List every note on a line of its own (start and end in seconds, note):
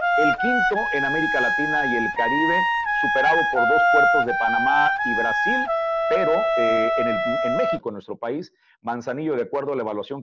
0.00 0.35 F5
0.37 0.72 F#5
0.73 2.14 G#5
2.15 2.85 A#5
2.85 3.54 G#5
3.54 4.25 F5
4.26 4.97 G5
4.97 5.66 G#5
5.66 7.78 E5